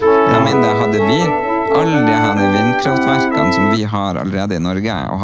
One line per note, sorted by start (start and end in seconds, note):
0.00 0.45 A3
0.00 0.47 C#4
0.00 0.93 E4
0.00 0.45 A4
0.45 0.94 G#3
0.45 0.94 B3
0.45 1.87 E5
0.94 1.18 A3
0.94 1.17 C#4
0.94 2.36 A4
1.17 1.41 B3
1.17 1.40 D4
1.41 1.65 C#4
1.41 1.65 E4
1.65 1.89 A3
1.65 1.89 C#4
1.89 2.83 D4
1.89 2.35 D4
1.89 2.36 F#5
2.35 2.82 B3
2.35 3.29 G4
2.35 2.83 G5
2.84 3.77 C4
2.84 3.77 E4
2.84 3.30 F#5
3.29 3.76 A4
3.29 3.77 E5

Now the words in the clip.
Ja. Jeg mener, hadde vi alle de her vindkraftverkene som vi har allerede i Norge, og Mm.